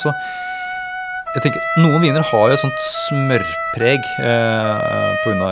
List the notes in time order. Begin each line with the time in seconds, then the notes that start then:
0.00 F#5
1.26 E5
2.06 D#5
2.93 E5
3.79 F#5
4.62 D#5